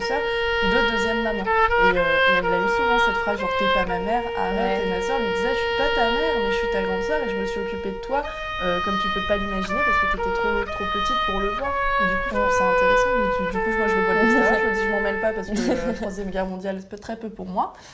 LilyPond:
\new Staff \with { instrumentName = "oboe" } { \time 4/4 \tempo 4 = 124 ais'2. a'8 ais'8 | c''4 ais'2 c''4 | ais'1~ | ais'1~ |
ais'4 dis''2. | d''4 ais'4 dis''2 | cis''4. b'2~ b'8 | a'1 | }